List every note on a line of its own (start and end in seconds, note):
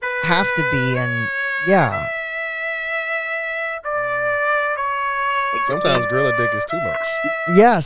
0.02 0.94 B4
0.94 1.90 C#5
1.91 3.81 E5
3.84 4.76 D5
4.76 5.71 C#5
5.72 6.67 D5
6.69 7.63 E5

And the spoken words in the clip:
have to be, and yeah, like, Sometimes gorilla dick is too much. yes.